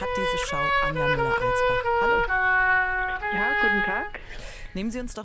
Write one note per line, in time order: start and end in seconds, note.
0.00 0.46 B4
0.47 0.93 C#5
0.95 1.17 B4
1.17 1.39 A#4
1.39 1.83 B4
1.83 2.27 A#4
2.27 3.19 F#4
3.21 4.12 G#4